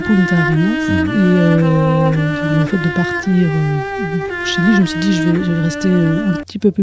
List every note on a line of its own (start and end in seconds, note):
0.00 0.54 F4
0.54 1.06 D#4
1.06 1.60 D4
1.60 2.14 C4
2.15 2.68 D4
2.70 3.22 F4
3.22 4.29 G4
4.29 4.81 F4
4.81 5.35 D#4
5.38 6.43 D4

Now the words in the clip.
Punta Arenas. Mhm. Et le fait de partir au Chili, je me suis dit, je vais, je vais rester un petit peu plus